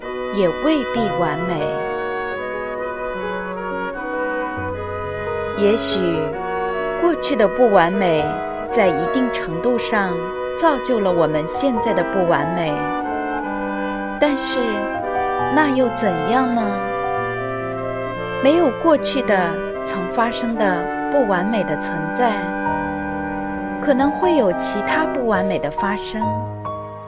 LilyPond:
<<
  \new Staff \with { instrumentName = "flute" } { \time 4/4 \tempo 4 = 76 dis''4. e''8 fis''4 dis''4 | cis''4 b'4 dis''4 e''4 | fis''8 e''8 dis''4 e''4 fis''8 e''8 | dis''2. e''4 |
fis''4 g''2. | f''2 e''4 d''4~ | d''4 e''4 fis''4 g''4~ | g''2. e''4 | }
  \new Staff \with { instrumentName = "oboe" } { \time 4/4 b'2 cis''4. b'8~ | b'8 ais'8 fis'4 b'2 | cis''4 b'2 cis''4 | b'2. g'8 a'8 |
d''8 c''8 b'4 c''4 d''4 | c''4 d''4. c''4. | b'4 c''8 b'8 a'4 b'4~ | b'2. g'4 | }
  \new Staff \with { instrumentName = "clarinet" } { \time 4/4 fis'1~ | fis'4 dis'4 gis'2 | fis'2 gis'4 fis'4~ | fis'2. e'4 |
d'2 e'4 g'4 | a'4 g'2 a'4 | g'2 d'2~ | d'2. c'4 | }
  \new Staff \with { instrumentName = "bassoon" } { \time 4/4 b,4 b4 ais4 b4 | fis4 b4. gis8 cis'4 | ais4 b4 ais8 gis8 ais4 | b2. c'4 |
b8 a8 g4 c'4 b4 | a4 b4 c'4 f4 | g4 c4 d4 g4~ | g2. c4 | }
>>